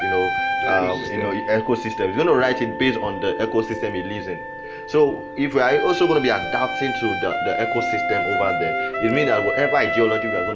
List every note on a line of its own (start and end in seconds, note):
0.00 0.80 G5
0.80 5.66 A5
5.66 7.29 G5
7.30 8.92 F5
8.92 10.53 E5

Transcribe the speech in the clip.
you know, um, you know, ecosystem. He's going to write it based on the ecosystem he lives in. So if we are also going to be adapting to the, the ecosystem over there, it means that whatever ideology we are going